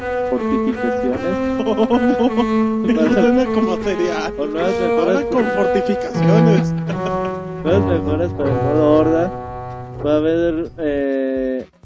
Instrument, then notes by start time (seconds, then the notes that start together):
double bass
0.00 B3
0.38 A3
0.74 B3
1.16 C4
1.93 B3
2.29 A3
3.09 B3
3.45 A3
3.83 G#3
4.62 A#3
5.40 B3
6.15 E3
6.92 F#3
7.69 F#2
8.47 B2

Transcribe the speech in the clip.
fortificaciones. ¿Cómo? Eso suena como cereal. O nuevas mejoras, Ahora con fortificaciones. nuevas mejoras para el modo horda. Va a haber... Eh,